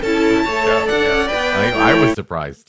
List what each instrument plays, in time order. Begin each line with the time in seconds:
0.00 cello C#4, viola E4, violin A4 A5
0.44 cello A3, viola A4, violin C#5
0.86 cello D4, violin D5 F#5
1.09 cello C#4
1.27 viola B4, violin G5
1.33 cello B3
1.72 cello A3, viola E4, violin C#5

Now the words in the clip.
f- through the show. Yeah. I I was surprised